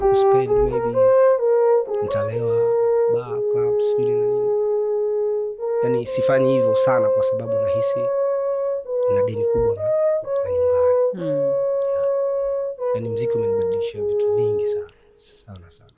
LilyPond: \new Staff \with { instrumentName = "horn" } { \time 4/4 \tempo 4 = 129 g'4 gis'8 ais'8 c''4 ais'4 | gis'8 cis''8 ais'2 gis'4~ | gis'1 | ais'4 c''2. |
cis''2. b'4 | ais'4 dis''4 cis''8 b'4. | cis''2.~ cis''8 b'8 | ais'2 gis'2 | }